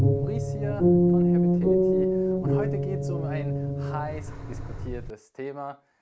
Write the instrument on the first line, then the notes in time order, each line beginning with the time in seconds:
tuba
0.00 C#3
0.79 F3
1.63 F#3
2.44 C#3